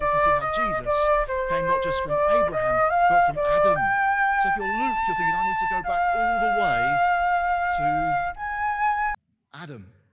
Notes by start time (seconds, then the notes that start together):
0.00 D5
0.40 D#5
0.85 D5
1.27 C5
2.08 D5
2.51 D#5
2.90 F5
3.35 D5
3.75 G5
4.59 A5
5.83 F5
8.35 G#5